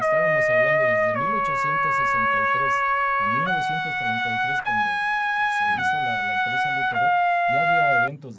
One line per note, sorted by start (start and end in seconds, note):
0.00 1.15 D#5
1.15 3.46 C#5
3.46 4.61 F#5
4.65 5.77 G#5
5.77 6.93 F#5
6.94 8.08 F5